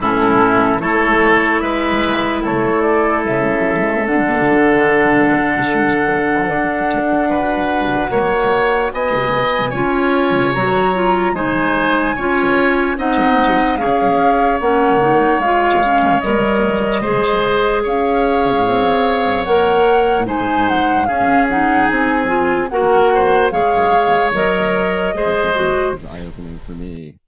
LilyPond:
<<
  \new Staff \with { instrumentName = "flute" } { \time 4/4 \tempo 4 = 74 a'4 cis''4 e''4 cis''8 d''8 | e''4 fis''2.~ | fis''2. gis''4~ | gis''4 ais''4 gis''2 |
fis''4 f''4 fis''4 f''4 | dis''2 f''2 | fis''4 gis''8 fis''8 f''8 fis''8 gis''4 | fis''4 f''4 dis''2 | }
  \new Staff \with { instrumentName = "oboe" } { \time 4/4 e'4 a'4 b'4 a'4~ | a'1~ | a'4 b'4 cis''4 dis''4 | cis''2 c''4 cis''4 |
dis''4 cis''2.~ | cis''4 c''4 cis''2~ | cis''4 c''4 gis'2 | ais'8 c''8 cis''2 c''4 | }
  \new Staff \with { instrumentName = "clarinet" } { \time 4/4 cis'4 e'2.~ | e'4 d'2.~ | d'4 fis'2. | f'4 fis'8 f'8 dis'4 f'4 |
dis'4 gis'4 cis'8 dis'8 f'8 cis'8 | ais'4 gis'2. | ais'4 dis'4 cis'8 dis'4 f'8 | fis'4 gis'4 ais'4 gis'8 fis'8 | }
  \new Staff \with { instrumentName = "bassoon" } { \time 4/4 a,4 a4 gis4 a4 | cis4 d2. | d'2 ais4 b4 | cis'4 fis4 gis4 cis'4 |
c'4 cis'4 ais4 gis4 | g4 gis4 cis'4 c'4 | ais4 gis4 cis'4 c'4 | ais4 gis4 fis4 gis4 | }
>>